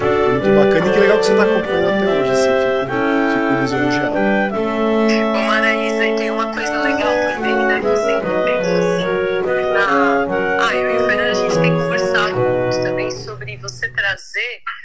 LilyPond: <<
  \new Staff \with { instrumentName = "clarinet" } { \time 4/4 \tempo 4 = 146 d''1~ | d''4 e''2 g''4~ | g''4 fis''4 g''4 e''4~ | e''1 |
fis''4 gis''4 fis''4 e''4 | dis''4 cis''2 dis''4 | f''4 fis''4 dis''2 | cis''2 b'2 | }
  \new Staff \with { instrumentName = "clarinet" } { \time 4/4 a'4 b'4 c''4 b'8 c''8 | d''4. c''4. a'4~ | a'2 b'4 a'4~ | a'1~ |
a'4 b'4 fis'4 gis'8 ais'8 | b'2 ais'4 b'8 ais'8 | gis'4 ais'4 fis'4 gis'4~ | gis'4 fis'2. | }
  \new Staff \with { instrumentName = "horn" } { \time 4/4 fis'4 g'4 a'2 | g'2. e'4~ | e'4 d'2 cis'4~ | cis'1 |
d'2 cis'4 b8 cis'8 | dis'8 b8 gis'4 fis'2 | cis'2 b2~ | b4 ais4 dis'2 | }
  \new Staff \with { instrumentName = "double bass" } { \time 4/4 d'4 g4 fis4 g8 a8 | b8 g8 c'2 cis'4~ | cis'4 d'4 g4 a4~ | a1 |
d'8 cis'8 b4 a4 gis4 | fis4 f4 fis4 b4 | cis'4 fis4 b8 ais8 gis8 fis8 | e4 fis4 b,2 | }
>>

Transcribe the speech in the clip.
foi muito bacana e que legal que você está acompanhando até hoje, assim, fico, fico lisonjeado. Ô Maraísa, e tem uma coisa legal também, né, que eu sempre penso assim, na, Ah, eu e o Fernando, a gente tem conversado muito também sobre você trazer,